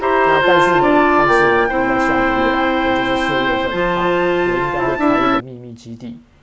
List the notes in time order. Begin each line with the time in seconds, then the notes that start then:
0.00 E4 G4 C5 A#5
0.40 F4 A5
0.81 D4 D5
1.26 A#3 G5
1.68 C4 E4 C5
3.70 F3 F4 A5
4.58 F4
4.77 E4
4.98 D4 E4 E5
5.19 C#4